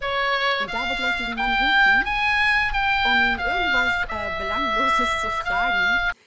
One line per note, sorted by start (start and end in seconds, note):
0.01 0.67 C#5
0.67 1.35 F5
1.36 2.05 G5
2.05 2.72 G#5
2.72 3.37 G5
3.37 4.06 F5
4.08 5.44 E5
5.44 6.12 F5